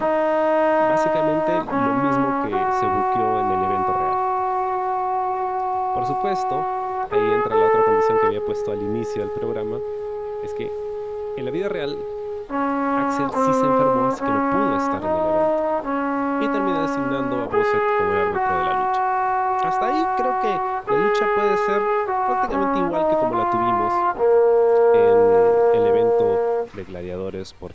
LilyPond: \new Staff \with { instrumentName = "trombone" } { \time 4/4 \tempo 4 = 72 dis'2 cis'4 fis'4~ | fis'1~ | fis'8 gis'8 a'4 gis'2~ | gis'2. cis'4 |
c'4 cis'4 dis'4 cis'4~ | cis'4 gis'4 fis'2~ | fis'4 gis'4. fis'8 cis'8 dis'8 | f'4 ais2. | }